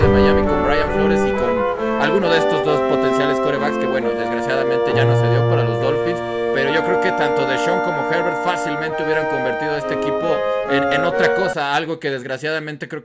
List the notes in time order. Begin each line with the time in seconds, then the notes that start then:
0.00 G3 B3 D4 G4
0.43 F#3 D4 A4
0.88 G3 G4 B4
1.33 G#3 E4 B4
1.56 F4
1.76 A3 E4 A4 C5
2.20 B3 D4 G4 D5
2.65 C4 E5
3.54 A3 F4 C5
3.99 A#3 D5
4.92 A#2
5.82 A#3
6.63 D4 A#4 F5
8.88 D#4 G5
9.79 C4 G#4 D#5
10.21 G#3 G#4 C5
10.66 C#4 C#5 F5
10.87 C4
11.10 A#3 A#4 F#5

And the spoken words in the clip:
de Miami con Brian Flores y con alguno de estos dos potenciales corebacks que bueno, desgraciadamente ya no se dio para los Dolphins, pero yo creo que tanto Deshaun como Herbert fácilmente hubieran convertido a este equipo en, en otra cosa, algo que desgraciadamente creo